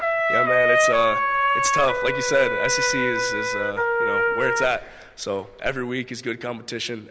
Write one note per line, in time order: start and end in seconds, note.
0.00 0.46 E5
0.46 0.92 D#5
0.92 1.85 C#5
1.87 3.75 B4
3.76 4.70 A#4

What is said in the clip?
Yeah, man, it's uh, it's tough. Like you said, SEC is is uh, you know where it's at. So every week is good competition.